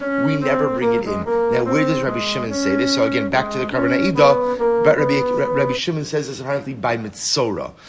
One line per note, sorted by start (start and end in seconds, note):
0.00 0.40 C#4
0.40 0.80 C4
0.80 1.01 A#3
1.05 1.25 G#3
1.25 1.65 A#3
1.65 2.06 C4
2.06 2.47 G#3
2.48 3.30 C#4
3.32 3.71 G#3
3.71 4.12 C#4
4.15 4.56 B3
4.58 4.95 A#3
4.95 5.78 B3